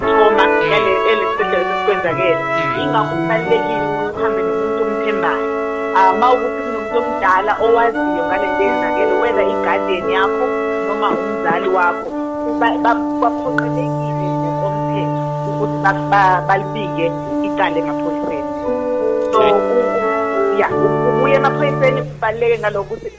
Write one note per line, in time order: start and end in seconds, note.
0.00 1.38 A3
0.00 0.30 C#4
0.00 0.69 E4
0.00 0.36 A4
0.30 0.65 D4
0.30 0.69 B4
0.66 1.35 E4
0.66 8.62 A4
0.66 1.36 C#5
1.36 2.07 F#3
1.36 2.06 F#4
1.36 2.05 D5
2.06 2.74 C#3
2.06 3.44 E4
2.06 2.73 E5
2.73 3.09 D3
2.73 4.11 F#5
3.12 3.43 E3
3.43 3.77 F#3
3.43 4.13 D4
3.78 4.12 G#3
4.14 6.91 A3
4.14 6.89 C#4
4.14 7.94 E5
6.89 7.23 B3
6.89 7.23 D4
7.23 7.57 C#4
7.23 7.58 E4
7.59 7.92 A3
7.59 7.94 C#4
7.92 8.27 D4
7.92 9.99 D4
7.92 9.32 F#5
8.29 8.64 C#4
8.63 8.96 B3
8.63 9.99 B4
8.96 9.31 A3
9.31 10.00 G3
9.31 12.07 E5
9.99 12.07 A3
9.99 12.06 C#4
9.99 18.61 A4
12.07 20.00 D4
12.07 13.45 D4
12.07 19.31 F#5
13.45 17.25 D3
17.27 18.25 D4
18.25 18.59 C#4
18.62 18.99 B3
18.62 19.98 B4
18.99 19.32 A3
19.32 19.99 G3
19.32 20.70 E5
19.98 20.68 A3
19.98 20.67 C#4
19.98 20.33 A4
20.33 20.66 G4
20.66 22.07 D3
20.66 22.05 A3
20.66 22.04 F#4
20.66 22.08 D5